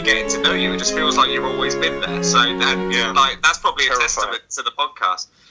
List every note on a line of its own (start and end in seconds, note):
0.00 0.20 A3
0.00 0.20 E4
0.00 0.83 A4
0.00 0.45 C#5
0.20 0.40 G#3
0.20 0.83 C#4
0.43 0.81 F#3
0.43 1.25 D#5
0.81 1.21 G#3
0.81 1.24 C4
0.81 1.02 G#4
1.02 1.22 F#4
1.21 2.01 C#3
1.21 2.04 G#3
1.21 2.04 F4
1.21 2.44 C#5
2.04 2.45 F3
2.04 3.26 C#4
2.04 2.45 G#4
2.44 3.28 F#3
2.44 3.26 F#4
2.44 3.25 A#4